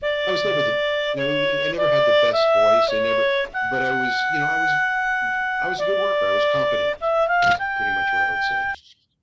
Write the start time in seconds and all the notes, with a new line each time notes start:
0.02 D5
1.17 C#5
1.77 D5
2.32 E5
2.88 C#5
3.53 F#5
5.78 D5
7.01 E5
7.27 F5
7.58 G5